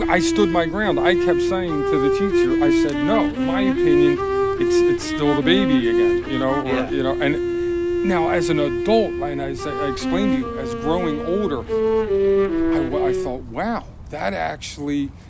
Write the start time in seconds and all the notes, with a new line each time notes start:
0.00 E4
0.83 F4
1.68 G4
2.30 F4
2.48 E4
2.91 D4
3.35 C4
3.75 F4
4.16 G4
4.57 F4
5.02 D#4
5.23 D4
5.41 C4
5.80 F4
6.26 D#4
6.47 D4
6.65 C4
6.88 F4
9.58 G4
10.00 C4
10.40 A#3
11.69 A3
12.08 G3
12.48 E3
12.90 F#3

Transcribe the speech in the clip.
I stood my ground. I kept saying to the teacher, I said, no, in my opinion, it's it's still the baby again, you know, or Yeah. you know, and now as an adult, and as I explained to you, as growing older, I, I thought, wow, that actually,